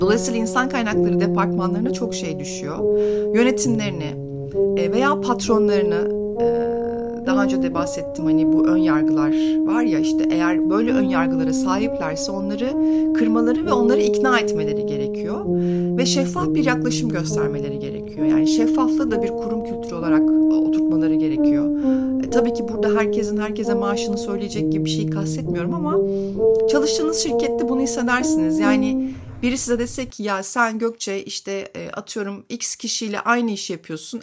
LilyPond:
\new Staff \with { instrumentName = "tuba" } { \time 4/4 \tempo 4 = 66 fis4 f4 fis4 gis4 | cis4 g4 gis4 ais4 | c'8 cis'8 dis'2. | c'4 cis'4 dis'4 gis4~ |
gis4 f4 dis4 gis4 | dis'4 ais4 dis'4. d'8 | c'8 ais8 gis4 ais4 dis4 | f8 g8 a4 ais4 dis'8 c'8 | }